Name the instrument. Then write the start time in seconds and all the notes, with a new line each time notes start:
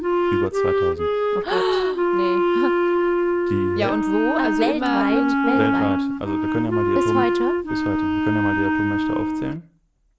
clarinet
0.00 F4
0.51 G4
0.95 G#4
1.49 F#4
1.94 F4
3.84 D#4
4.77 C#4
6.20 D#4
6.68 F4
7.63 D#4